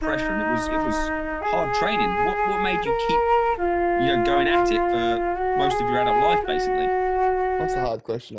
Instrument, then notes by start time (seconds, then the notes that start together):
flute
0.01 D#4
1.41 G#4
2.85 A#4
3.57 F4
5.35 F#4
5.70 G#4
6.43 F#4